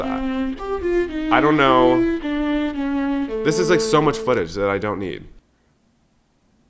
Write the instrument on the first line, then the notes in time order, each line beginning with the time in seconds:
viola
0.00 C4
0.58 G4
0.81 F4
1.08 D#4
1.65 E4
2.22 D4
2.73 C#4
3.28 A3